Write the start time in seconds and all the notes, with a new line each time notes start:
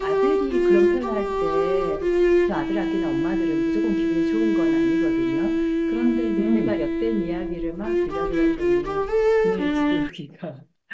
0.00 G4
0.50 F4
1.01 G4
2.01 F4
2.53 E4
7.84 F4
8.10 G4
8.31 E4
8.59 F4
8.84 G4
9.08 A4
9.58 D4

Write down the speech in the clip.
아들이 그런 표현할 때그 아들 아끼는 엄마들은 무조건 기분이 좋은 건 아니거든요. 그런데 이제 제가 음. 엿된 이야기를 막 들려드렸더니 그녀의 두드러기가